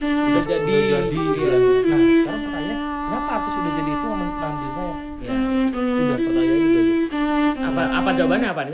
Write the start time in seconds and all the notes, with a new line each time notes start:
0.01 D4
0.45 A4
1.15 G4
1.38 F#4
1.84 E4
2.27 D4
5.27 C4
5.73 B3
6.17 E4
7.11 D4
7.55 C4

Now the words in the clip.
Udah jadi, udah jadi iya, bilang iya. gitu. Nah, sekarang pertanyaannya kenapa artis udah jadi itu ngambil saya? Iya, iya. Udah pertanyaannya gitu aja. Apa apa jawabannya apa nih?